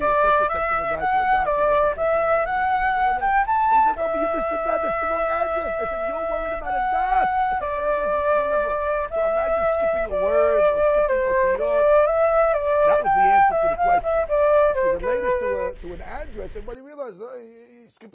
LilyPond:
\new Staff \with { instrumentName = "flute" } { \time 4/4 \tempo 4 = 122 d''4 e''4 fis''4 d''4 | e''4 fis''4. g''8 a''4 | e''1~ | e''4. fis''2 d''8~ |
d''2~ d''8 e''4.~ | e''8 d''2 c''4 d''8~ | d''8 e''4 d''4 g''4 e''8 | f''8 e''8 d''4 c''8 b'4. | }